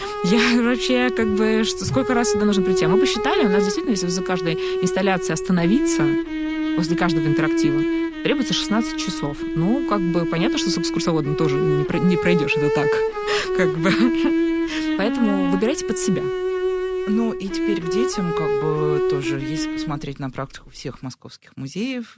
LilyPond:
\new Staff \with { instrumentName = "viola" } { \time 4/4 \tempo 4 = 96 gis'4 fis'2 gis'4 | fis'4 gis'4 fis'2~ | fis'4 e'4 dis'4 e'4~ | e'4 dis'2 e'4~ |
e'2 fis'4 gis'4 | a'4 gis'8 fis'8 e'4. dis'8 | cis'4 fis'2. | e'8 fis'8 gis'4 fis'8. e'16 dis'4 | }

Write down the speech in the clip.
я вообще как бы, что, сколько раз сюда нужно прийти? А мы посчитали, у нас действительно, если за каждой инсталляцией остановиться, после каждого интерактива, требуется 16 часов. Ну, как бы понятно, что с экскурсоводом тоже не, пройдешь это так. как бы. Поэтому выбирайте под себя. Ну и теперь к детям, как бы тоже, если посмотреть на практику всех московских музеев,